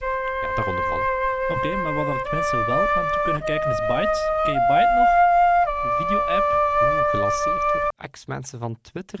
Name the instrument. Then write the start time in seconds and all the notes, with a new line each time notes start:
flute
0.01 C5
2.24 D5
3.40 D#5
4.53 F5
5.65 D5